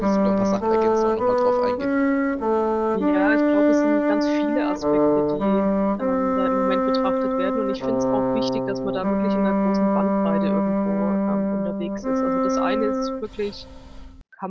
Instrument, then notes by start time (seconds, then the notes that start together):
bassoon
0.00 G3
0.60 A3
1.17 B3
1.77 C#4
2.40 A3
2.98 D4
4.79 D3
5.38 G3
5.98 C4
7.79 C3
9.02 G3
12.01 C4